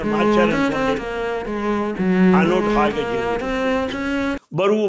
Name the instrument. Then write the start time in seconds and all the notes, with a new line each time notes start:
cello
0.02 G#3
0.51 C#4
0.72 C4
0.97 A#3
1.45 G#3
1.98 F#3
2.45 G#3
2.91 A#3
3.39 C4
3.91 C#4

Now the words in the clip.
మార్చారనుకోండి ఆ నోటు హాయిగా జేబులో పెట్టుకోవచ్చు. బరువు